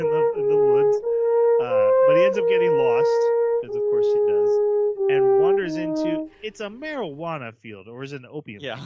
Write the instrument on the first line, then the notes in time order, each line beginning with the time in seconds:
horn
0.00 A#4
0.33 G#4
1.02 A#4
1.67 C5
2.33 A#4
3.67 G#4
4.95 G4
5.62 D#4